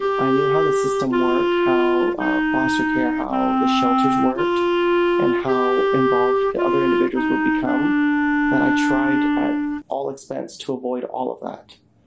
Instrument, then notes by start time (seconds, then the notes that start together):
clarinet
0.00 G4
1.10 F4
2.17 D#4
3.29 C4
4.35 F4
5.44 G4
6.55 F4
7.12 D#4
7.63 D4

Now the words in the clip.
I knew how the system worked, how uh, foster care, how the shelters worked, and how involved the other individuals would become. That I tried at all expense to avoid all of that.